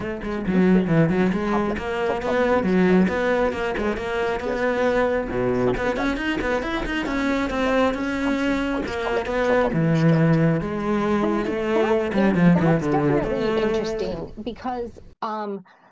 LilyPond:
\new Staff \with { instrumentName = "cello" } { \time 4/4 \tempo 4 = 136 a8 gis8 fis4 e8 fis8 gis4 | ais4 b4 fis4 b4 | ais8 gis8 ais4 b2 | b,4 b8 cis'8 dis'8 b8 e'8 dis'8 |
cis'4 c'4 cis'2 | ais4 b4 e2 | gis2 a4. g8 | f8 e8 d4 a2 | }